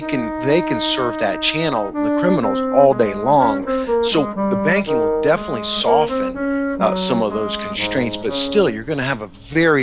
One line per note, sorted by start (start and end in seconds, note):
0.00 1.92 D#4
1.92 2.39 D4
2.39 2.88 C4
2.89 3.35 G#3
3.35 3.60 C#4
3.65 3.86 C4
3.86 4.10 A#3
4.11 4.34 G#3
4.34 4.83 G3
4.85 5.34 D#3
5.34 5.83 G#3
5.84 6.08 A#3
6.08 6.32 C4
6.33 6.78 C#4
6.78 7.26 F#3
7.28 7.76 G#3
7.76 8.25 G#2
8.26 8.75 C#3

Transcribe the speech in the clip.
can they can serve that channel, the criminals, all day long. So the banking will definitely soften uh, some of those constraints, but still, you're going to have a very,